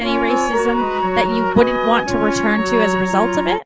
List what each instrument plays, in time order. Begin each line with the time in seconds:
0.00 bassoon C#4, clarinet F4, oboe C#5, flute G#5
0.27 bassoon C4
0.50 bassoon A#3, clarinet F#4, flute A#5
0.76 bassoon G#3, oboe B4
1.01 bassoon F#3, oboe C#5
1.29 oboe A#4
1.54 bassoon B3, oboe D#5, flute G#5
2.04 bassoon C#4, clarinet F4, oboe C#5
2.55 bassoon F#3, clarinet F#4, flute A#5
3.08 clarinet F4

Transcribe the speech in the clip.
any racism that you wouldn't want to return to as a result of it?